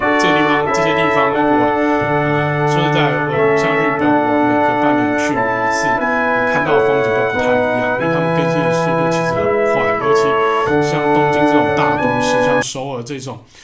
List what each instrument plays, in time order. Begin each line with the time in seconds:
0.00 tuba D4, trombone F#4, horn A4, trumpet D5
0.65 tuba C#4, trombone E4, trumpet E5
1.32 trombone D4, tuba D4, trumpet F#5
2.01 tuba D3
3.31 tuba A3, trombone C#4, trumpet E5
3.98 tuba D4, trombone D4, trumpet F#5
5.33 tuba C#4, trombone E4, trumpet A5
5.97 tuba B3, horn B4, trumpet G#5
6.65 tuba A3, horn C#5, trumpet F#5
7.34 tuba B3, trombone D#4, horn B4
7.98 tuba E3, trombone E4, trumpet G#5
9.35 tuba G#3, trumpet E5
9.99 tuba A3, horn A4, trumpet C#5
10.66 tuba D3, trombone D4, trumpet F#5
11.34 tuba D4
11.64 tuba C#4
11.97 tuba B3, horn B4, trumpet G#5